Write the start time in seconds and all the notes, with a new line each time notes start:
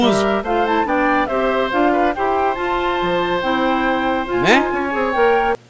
0.00 G3 G4 A#4 E5
0.42 A3 F4 C5 F5
0.65 E4 A5
0.84 B3 D4 D5 G5
1.26 C4 G4 C5 E5
1.70 D4 F4 F5
1.92 B4
2.14 E4 G4 C5 G5
2.54 F4 A5
3.01 F3
3.41 C4 E4 G5
4.26 F4 G#5
4.48 D#4
4.72 C#4 C#5
4.90 C4 G#4
5.11 A#3 A#4 G5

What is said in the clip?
uso. Né?